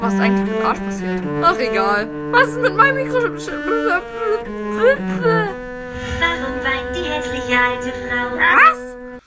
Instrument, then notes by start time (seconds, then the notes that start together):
cello
0.00 G3
0.47 A3
0.76 G3
0.98 F#3
1.23 D3
1.47 A3
1.99 D3
3.48 D4
3.95 A#3
4.46 G#3
4.98 F#3
5.21 E3
5.47 B3